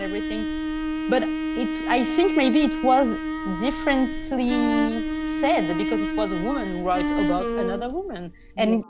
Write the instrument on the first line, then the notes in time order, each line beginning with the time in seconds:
viola
0.00 D#4
4.48 D4
4.90 D#4
6.94 D4
7.38 A#3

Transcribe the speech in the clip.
everything. But it, I think maybe it was differently said because it was a woman who wrote about another woman, and